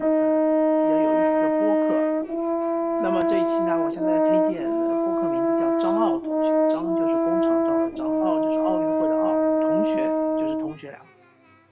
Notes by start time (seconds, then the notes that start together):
0.00 D#4
2.28 E4
3.96 D#4
4.53 E4
6.22 D#4
6.78 E4
7.92 D#4